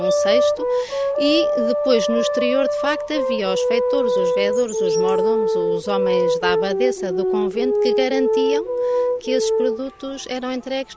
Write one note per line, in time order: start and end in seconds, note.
0.00 0.57 D5
0.57 0.86 B4
0.89 1.14 C#5
1.14 3.12 D5
3.13 3.41 C5
3.43 4.70 B4
4.70 5.83 A4
5.84 6.40 B4
6.40 6.66 A4
6.66 6.94 G4
6.96 7.53 F#4
7.53 8.08 G#4
8.08 8.65 A4
8.65 9.21 B4
9.24 9.80 A4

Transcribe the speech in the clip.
um sexto. E depois no exterior, de facto, havia os feitores, os vedores, os mordomos, os homens da abadesa do convento que garantiam que esses produtos eram entregues